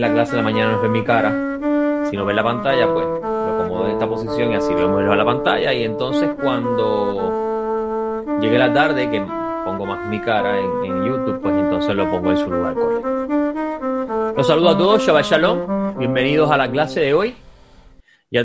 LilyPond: \new Staff \with { instrumentName = "bassoon" } { \time 4/4 \tempo 4 = 113 d'8 cis'8 b4 cis'4 d'4 | gis4 e4 a4 a,4 | d2.~ d8 d'8 | cis'8 b4 a2 d'8~ |
d'4. e'4 f'4 b8~ | b8 c'4 d'4 dis'8 d'8 c'8 | ais8 c'8 d'8 dis'8 c'8 a8 b8 g8 | c'8 gis8 f8 g8 c2 | }